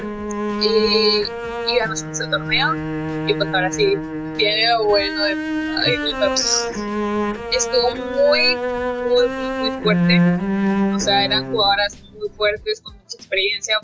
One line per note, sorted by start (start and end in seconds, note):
0.00 1.22 G#3
1.23 1.84 A#3
1.84 4.89 D#3
4.89 5.81 D#4
5.83 6.10 D4
6.10 6.40 C4
6.40 6.71 A#3
6.75 7.34 G#3
7.34 7.96 A#3
7.96 9.17 B3
9.17 9.78 C4
9.84 10.39 F3
10.39 11.00 G3
11.02 11.64 C3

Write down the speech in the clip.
Y, y ganamos el torneo. Y pues ahora sí, viene lo bueno de, del torneo. Estuvo muy, muy, muy, muy fuerte. O sea, eran jugadoras muy fuertes, con mucha experiencia.